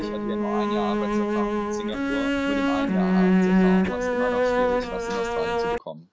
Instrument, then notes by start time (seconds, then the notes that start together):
cello
0.00 G#3
1.93 C#4
2.88 F#3
3.88 B3
4.83 A#3